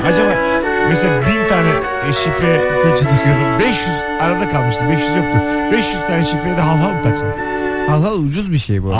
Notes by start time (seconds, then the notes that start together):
0.00 B3 D4 B4 G#5
0.33 C#4 E4
0.60 D4 F#4 A4 F#5
0.91 G#4 B4
1.21 A3 A4 C#5 E5
1.53 G4
1.81 A#3 F#4 F#5
2.14 E5
2.41 B3 B4 D5
3.00 C#4 E4 A4 E5
3.62 D4 F#5
6.77 D3
7.36 D4 F#4 A5